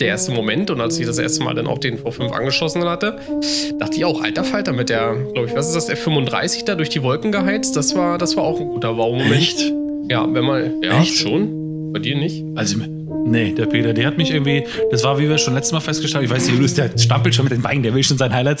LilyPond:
\new Staff \with { instrumentName = "tuba" } { \time 4/4 \tempo 4 = 110 fis4. e8 dis4 cis4 | cis'2 d'4 dis'4 | c'4 gis4 ais2~ | ais4. c'4 d'8 dis'8 f'8~ |
f'4. d'4 dis'4.~ | dis'8 dis2.~ dis8 | dis'4 d'4 c'8 ais8 a4 | ais4 dis4 f4 ais,4 | }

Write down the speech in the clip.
der erste Moment. Und als ich das erste Mal dann auch den V5 angeschossen hatte, dachte ich auch, alter Falter, mit der, glaube ich, was ist das, F35 da durch die Wolken geheizt? Das war, das war auch ein guter Wow-Moment. Echt? Ja, wenn man, ja, Echt? schon. Bei dir nicht? Also, nee, der Peter, der hat mich irgendwie, das war, wie wir schon letztes Mal festgestellt haben, ich weiß, der Julius, der stampelt schon mit den Beinen, der will schon sein Highlight